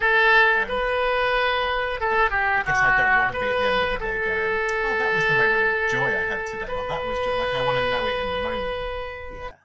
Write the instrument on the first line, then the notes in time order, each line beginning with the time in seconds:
oboe
0.00 A4
0.68 B4
2.00 A4
2.30 G4
2.65 F#4
3.32 B4
4.00 A4
6.68 B4